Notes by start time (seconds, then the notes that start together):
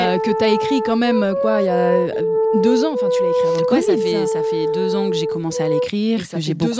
0.00 A4
1.03 B4
1.28 C#5
1.67 B4
2.10 A4
2.91 B4
3.77 A4
5.49 B4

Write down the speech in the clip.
euh, que t'as écrit quand même quoi il y a euh, deux ans. Enfin, tu l'as écrit avant le Ouais, Covid. ça fait, ça fait deux ans que j'ai commencé à l'écrire, que j'ai deux beaucoup